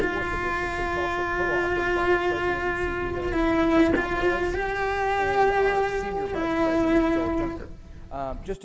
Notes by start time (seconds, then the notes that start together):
0.00 F4
3.32 E4
3.95 F4
4.53 G4
6.34 E4